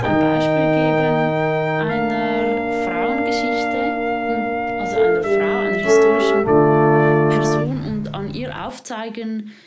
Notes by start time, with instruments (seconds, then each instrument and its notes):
0.00 trombone D#4, horn A#4, trumpet G5
0.07 tuba D#3
1.85 tuba A#3, trombone D4, trumpet F5
4.94 tuba A3
5.23 tuba G3, trumpet E5
5.83 tuba A3, trombone C#4, horn A4
6.18 horn G4
6.42 tuba D3, trombone A3, horn F4, trumpet D5